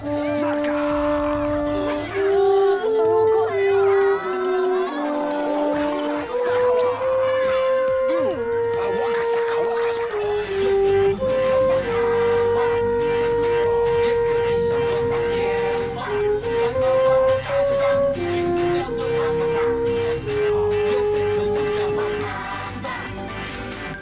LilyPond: \new Staff \with { instrumentName = "horn" } { \time 4/4 \tempo 4 = 86 d'2. g'4 | a'4 g'4 fis'4 d'4~ | d'4 b'4 c''2 | ais'2~ ais'8 gis'8 g'4 |
c''4 ais'2.~ | ais'2. gis'8 ais'8 | c''4 cis''4 f'4 ais'4~ | ais'4 gis'2. | }